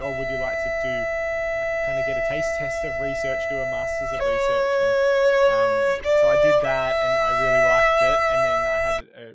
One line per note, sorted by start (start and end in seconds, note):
0.00 4.19 E5
4.19 5.99 C#5
6.04 6.64 D5
6.64 9.01 E5